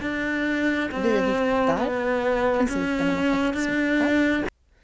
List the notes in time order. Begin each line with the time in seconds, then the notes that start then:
0.00 D4
0.91 C4
1.77 B3
2.68 C#4
3.53 D4